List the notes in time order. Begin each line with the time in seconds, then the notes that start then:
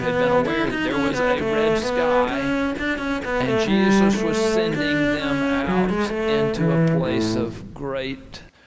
0.00 B3
0.45 E4
0.70 D#4
0.91 C#4
1.13 B3
1.39 A3
1.82 B3
2.28 C#4
2.78 D4
2.98 C#4
3.24 B3
3.46 A3
3.67 G3
4.15 A3
4.75 D4
5.19 C#4
5.67 F#3
5.90 G#3
6.09 A3
6.58 E3
7.03 A2